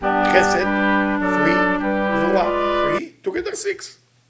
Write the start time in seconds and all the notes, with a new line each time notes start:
0.01 G2 B3 D4 G4
0.58 G3 D4 G4 B4
1.19 F#3 A4 D5
1.79 G3 G4 B4
2.08 E4
2.41 G#3 F4 B4 D5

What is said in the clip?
חסד, three, גבורה, three, together six.